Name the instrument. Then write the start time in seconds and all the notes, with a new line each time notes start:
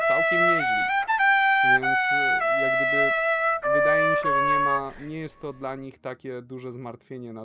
trumpet
0.00 E5
0.59 F#5
0.89 G5
1.07 A5
1.18 G5
1.82 F#5
2.40 E5
3.62 D5
4.23 C#5